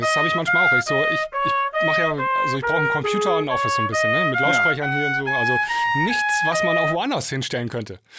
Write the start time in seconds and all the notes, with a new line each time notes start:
0.01 D#5
0.45 F5
0.85 D#5
1.32 C#5
1.72 D#5
2.17 C5
2.62 A#4
3.03 G#4
3.48 C#5
3.91 D#5
4.33 F5
4.81 F#5
5.25 G#5
5.67 A#5
6.08 G#5
6.52 D#5